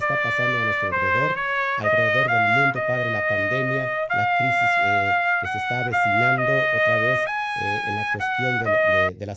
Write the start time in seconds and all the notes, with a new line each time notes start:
0.00 D5
0.91 C5
1.35 C#5
1.83 D#5
2.27 F5
2.75 D#5
4.09 F5
5.44 F#5
5.92 F5
6.37 D#5
7.26 G#5
8.19 F#5
8.65 D#5